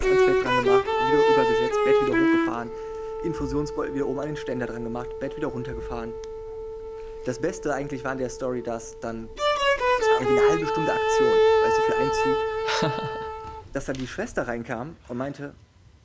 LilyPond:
\new Staff \with { instrumentName = "violin" } { \time 4/4 \tempo 4 = 141 fis'4 b'8 g'8 a'2 | gis'4 e'4 a'2~ | a'1~ | a'1~ |
a'1~ | a'2 d''8 cis''8 b'8 a'8 | gis'4 a'2.~ | a'1 | }